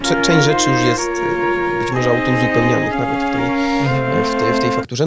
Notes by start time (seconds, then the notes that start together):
0.00 A#3 C#4 F4 A#4
0.50 D#4 C5
0.96 F4 A#4 C#5
1.92 C4 D#4 G#4 D#5
2.90 C#4 F5
3.37 A#4
3.85 A3 C4 C5